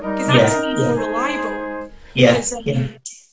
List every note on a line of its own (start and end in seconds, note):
0.00 0.47 G3
0.00 1.88 D#4
0.00 0.94 A#4
0.00 0.95 D#5
0.47 0.94 D#3
0.94 1.88 G#3
0.94 1.88 G#4
0.94 1.90 C5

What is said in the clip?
because that to me is more reliable. Yeah. Because, um,